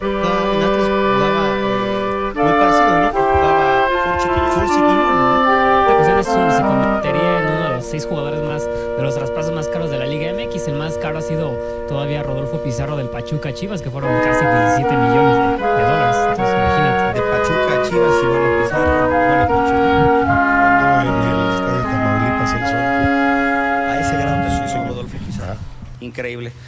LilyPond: <<
  \new Staff \with { instrumentName = "flute" } { \time 4/4 \tempo 4 = 77 d''2. f''4 | g''4 a''2 g''4 | f''8 dis''8 d''8 dis''8 d''2~ | d''1~ |
d''2 dis''8 f''8 fis''4 | f''4 fis''4 dis''4 cis''4 | dis''8 f''8 fis''4 f''4 dis''4~ | dis''4 f''2. | }
  \new Staff \with { instrumentName = "oboe" } { \time 4/4 b'2. d''4 | c''2 d''2 | c''8 ais'8 a'4 ais'2~ | ais'1~ |
ais'2 gis'4 ais'4 | b'4 cis''4 b'4 ais'8 gis'8 | fis'8 gis'8 ais'4 f'4 ais'4 | gis'1 | }
  \new Staff \with { instrumentName = "clarinet" } { \time 4/4 g'2. a'4 | g'4 f'2 g'4 | c'4 f'2.~ | f'1~ |
f'2 dis'4 cis'4 | gis'4 ais'4 gis'8 fis'8 f'4 | dis'4 cis'2. | c'4 cis'2. | }
  \new Staff \with { instrumentName = "bassoon" } { \time 4/4 g2. d'4 | e'4 f'8 e'8 d'8 c'4 ais8 | a8 g8 f4 ais2~ | ais1~ |
ais2 b4 ais4 | gis4 fis4 gis4 ais4 | b4 ais4 gis4 fis4 | gis4 cis2. | }
>>